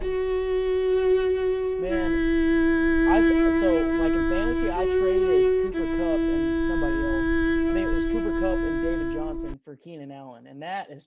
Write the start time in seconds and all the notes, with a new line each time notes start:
0.01 F#4
1.88 E4
4.75 F#4
5.73 E4